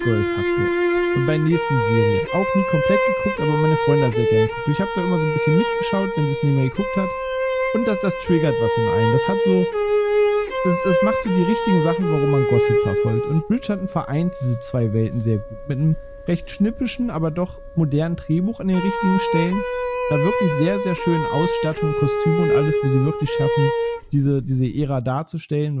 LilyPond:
\new Staff \with { instrumentName = "violin" } { \time 4/4 \tempo 4 = 80 f'2 ais'4 c''4~ | c''8 ais'4 a'8 ais'2~ | ais'4 c''2 ais'4~ | ais'4 gis'4 c''4 ais'4 |
gis'2 cis''2~ | cis''1~ | cis''4 ais'4 b'2 | ais'4 gis'2 ais'4 | }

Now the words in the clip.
Girl Faktor. Bei der nächsten Serie. Auch nie komplett geguckt, aber meine Freunde hat sehr gern geguckt. Ich habe da immer so ein bisschen mitgeschaut, wenn sie es nicht mehr geguckt hat. Und das, das triggert was in einem. Das hat so, das, das macht so die richtigen Sachen, warum man Gossip verfolgt. Und Bridgerton vereint diese zwei Welten sehr gut. Mit einem recht schnippischen, aber doch modernen Drehbuch an den richtigen Stellen. Einer wirklich sehr, sehr schönen Ausstattung, Kostüme und alles, wo sie wirklich schaffen, diese, diese Ära darzustellen,